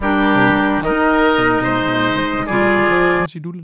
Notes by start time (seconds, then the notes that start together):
0.00 G3 D4 G4 A#4
0.81 D#3 D#4 A#4 D#5
1.63 G#3 C5
2.46 G3 F4 G#4 D5
2.88 F3